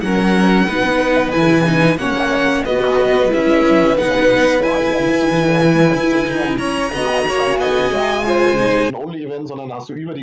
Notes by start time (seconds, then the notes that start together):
0.00 F#3 C#4 A#4 F#5
0.66 B3 D#4 B4
1.31 E3 E4 G#5
1.65 D#4
1.97 A#3 C#4 C#5 F#5
2.64 B3 F#4 B4 D#5
3.28 C#4 E4 E5
3.97 B3 D#4 F#5
4.60 E4 G#5
5.30 E3
5.94 E4
6.27 D#4
6.58 C#4 C#5 A#5
6.92 B3 F#4 D#5
7.27 A#3 C#5
7.58 B3 D#5 G#5
7.92 G#3
8.24 F4 C5
8.58 D#4